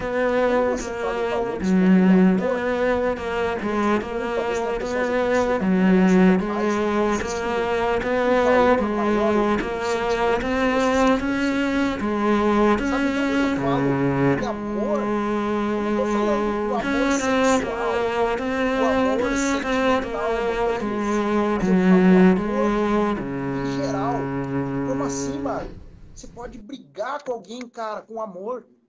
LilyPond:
\new Staff \with { instrumentName = "cello" } { \time 4/4 \tempo 4 = 75 b4 ais4 fis4 b4 | ais8 gis8 ais4 b4 fis4 | gis4 ais4 b4 gis4 | ais4 c'4 cis'4 gis4 |
cis'4 cis4 gis2~ | gis4 cis'8 c'8 ais4 c'4 | cis'8 c'8 ais4 gis4 fis4 | gis4 cis2. | }